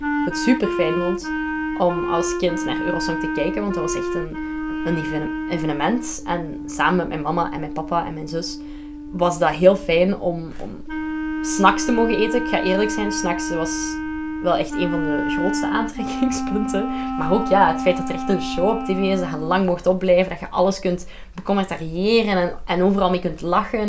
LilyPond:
\new Staff \with { instrumentName = "clarinet" } { \time 4/4 \tempo 4 = 98 d'8 dis'8 f'4 dis'4 f'4 | dis'2 f'4 dis'4~ | dis'2 d'2~ | d'1~ |
d'4.~ d'16 dis'2~ dis'16~ | dis'1 | d'2 c'2~ | c'1 | }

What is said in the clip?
het super fijn vond om als kind naar Eurosong te kijken. Want dat was echt een, een evenement. En samen met mijn mama en mijn papa en mijn zus was dat heel fijn om, om snacks te mogen eten. Ik ga eerlijk zijn, snacks was wel echt een van de grootste aantrekkingspunten. Maar ook ja, het feit dat er echt een show op tv is, dat je lang mocht opblijven, dat je alles kunt becommentariëren en, en overal mee kunt lachen.